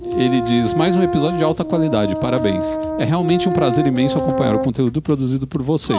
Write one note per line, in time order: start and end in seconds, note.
0.00 1.56 F4
1.59 3.14 D#4
3.14 3.91 F4
3.91 4.69 C4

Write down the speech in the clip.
Ele diz, mais um episódio de alta qualidade, parabéns. É realmente um prazer imenso acompanhar o conteúdo produzido por vocês.